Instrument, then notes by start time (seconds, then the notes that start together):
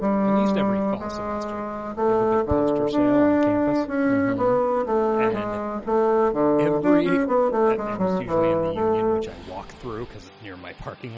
bassoon
0.00 G3
0.99 G#3
1.96 A3
2.45 D3
2.91 D4
3.87 C#4
4.37 B3
4.86 A3
5.32 G#3
5.85 A3
6.33 D3
6.82 D4
7.03 C#4
7.27 B3
7.51 A3
7.77 G#3
7.98 F#3
8.26 E3
8.74 A3